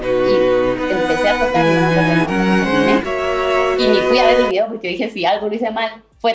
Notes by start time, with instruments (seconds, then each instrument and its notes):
0.00 cello B2, viola D#4, violin F#4 B4
0.77 cello B3, violin B4 F#5
1.53 cello E3, viola E4, violin G#5
1.89 viola D#4
2.26 cello F#3, viola C#4, violin A#4 F#5
2.64 cello G#3, violin C5
3.02 cello A#3, viola F#4, violin C#5 E5
3.77 cello B3, violin B4 D#5